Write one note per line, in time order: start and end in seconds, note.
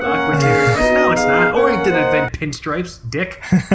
0.00 0.77 A#3
0.00 0.77 C#4
0.00 0.38 A#4
0.00 0.38 F#5
0.38 0.76 G#4
0.38 0.76 F5
0.76 1.52 B3
0.76 1.53 D#4
0.76 1.14 D#5
0.82 1.15 F#4
1.15 1.53 G#4
1.15 1.53 F5
1.52 2.28 A#3
1.52 1.92 C#4
1.52 1.88 A#4
1.52 2.28 F#5
1.88 2.28 D#4
1.88 2.26 C5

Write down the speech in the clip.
Aquaterra." like, no, it's not. Orient didn't invent pinstripes, dick.